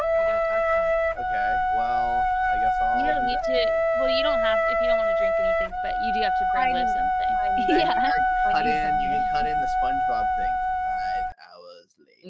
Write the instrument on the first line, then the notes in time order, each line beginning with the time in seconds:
flute
0.00 E5
1.15 F#5
3.41 E5
5.70 F#5